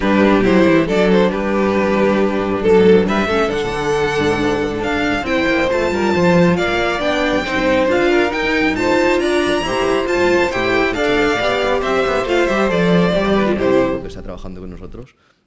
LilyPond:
<<
  \new Staff \with { instrumentName = "violin" } { \time 4/4 \tempo 4 = 137 b'4 c''4 d''8 c''8 b'4~ | b'2 a'4 e''4 | fis''2. f''4 | g''4 a''2 f''4 |
g''2 f''4 g''4 | a''4 ais''2 a''4 | g''4 f''2 e''4 | f''8 e''8 d''2 c''4 | }
  \new Staff \with { instrumentName = "violin" } { \time 4/4 g'2 a'4 g'4~ | g'2 a'4 b'8 a'8~ | a'1 | c''4. ais'8 c''4 d''4~ |
d''4 c''4. ais'4. | c''4 d''4 c''2~ | c''4 d''2 c''4~ | c''2~ c''8 b'8 g'4 | }
  \new Staff \with { instrumentName = "viola" } { \time 4/4 d'4 e'4 d'2~ | d'2.~ d'8 cis'8 | d'1 | e'4 f'2. |
d'4 dis'4 f'4 dis'4 | f'2 g'4 f'4 | g'4 a'4 g'2 | f'8 g'8 a'4 g'8. f'16 e'4 | }
  \new Staff \with { instrumentName = "cello" } { \time 4/4 g4 fis8 e8 fis4 g4~ | g2 fis4 g8 a8 | d2. d'4 | c'8 ais8 a8 g8 f4 ais4 |
b4 c'4 d'4 dis'4~ | dis'4 d'4 e'4 f'4 | e'4 d'4 b4 c'8 b8 | a8 g8 f4 g4 c4 | }
>>